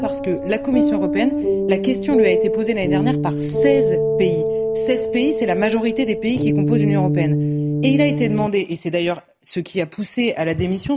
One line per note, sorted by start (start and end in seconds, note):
0.00 0.71 C#4
0.73 1.42 D4
1.42 2.10 G3
2.10 2.80 A3
2.83 3.52 D3
3.52 6.34 A3
6.35 8.47 D3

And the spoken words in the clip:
Parce que la Commission européenne, la question lui a été posée l'année dernière par 16 pays. 16 pays, c'est la majorité des pays qui composent l'Union européenne. Et il a été demandé, et c'est d'ailleurs ce qui a poussé à la démission,